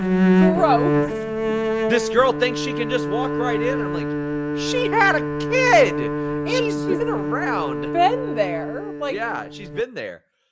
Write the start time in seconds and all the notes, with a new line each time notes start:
0.00 F#3
0.55 D3
1.08 A3
2.18 D3